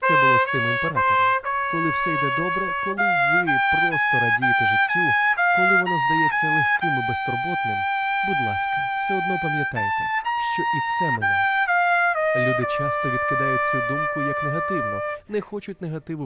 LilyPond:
\new Staff \with { instrumentName = "trumpet" } { \time 4/4 \tempo 4 = 126 c''4 cis''4 c''4 cis''4~ | cis''2~ cis''16 f''4 g''8.~ | g''16 gis''4 g''4 gis''4 f''8.~ | f''16 ais''4 gis''4 g''4.~ g''16~ |
g''1~ | g''8 a''4 ais''2 g''8~ | g''8 f''4 dis''4 d''4.~ | d''1 | }